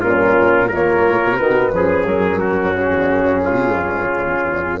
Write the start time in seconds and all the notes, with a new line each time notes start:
0.00 A#2 C#4 F4 A#4
0.68 F4 A#4
0.74 A#3 C#5
1.37 D#3 F#4 B4
1.72 F3 C#4 G#4
2.05 F#3 A#4
2.39 F#4
2.74 C#3 G#4
3.45 F4